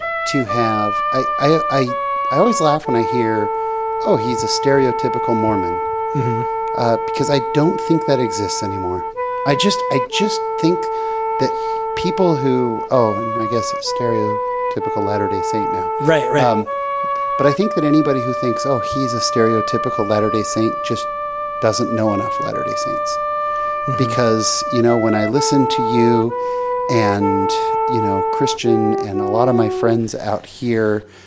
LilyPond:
\new Staff \with { instrumentName = "saxophone" } { \time 4/4 \tempo 4 = 64 e''8 d''4. cis''4 a'4~ | a'1~ | a'4.~ a'16 b'4 a'4~ a'16~ | a'4.~ a'16 cis''4 b'4 a'16~ |
a'4.~ a'16 cis''4 d''4~ d''16~ | d''2.~ d''8 cis''8 | d''2~ d''8 e''8 a'4 | b'4 a'4. g'8 fis'4 | }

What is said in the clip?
to have. I, I, I, I always laugh when I hear, oh, he's a stereotypical Mormon. Uh, because I don't think that exists anymore. I just, I just think that people who, oh, and I guess stereotypical Latter Day Saint now, Right. Right. um, but I think that anybody who thinks, oh, he's a stereotypical Latter day Saint just doesn't know enough Latter day Saints. Because, you know, when I listen to you and, you know, Christian and a lot of my friends out here